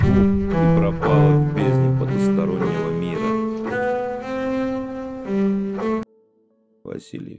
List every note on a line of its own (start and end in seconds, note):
0.01 0.51 G3
0.51 1.04 E3
1.07 1.58 D3
1.58 2.08 C3
2.08 2.61 G3
2.63 3.13 G#3
3.13 3.66 A3
3.70 4.22 B3
4.22 5.25 C4
5.25 5.78 G3
5.81 6.03 A3